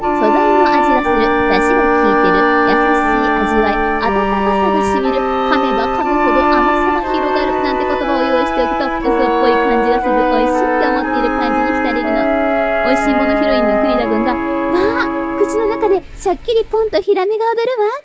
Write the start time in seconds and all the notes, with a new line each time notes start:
0.00 D4 F4 D5 A5
1.02 A#3 D4 G5
3.02 A3
4.00 G3 G4 A#5
5.01 C4 D#5 A5
6.02 D4 F4 D5
7.01 D#4 F#4 C5
7.52 B4
8.01 E4 G#5
9.00 A#3 C#5 F#5
10.01 B3 D#4 B4
10.53 A4
11.01 C4 G#4 G#5
12.01 C#4 E5
12.53 C#4
13.01 G#3 D#5
13.55 C4
14.00 C#3 E4 C#5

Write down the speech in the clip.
素材の味がする、出汁が効いてる、優しい味わい、温かさが染みる、噛めば噛むほど甘さが広がる、なんて言葉を用意しておくと、嘘っぽい感じがせず、美味しいって思っている感じに浸れるの。美味しんぼのヒロインの栗田くんが、まあ、口の中でしゃっきりポンとヒラメが踊るわ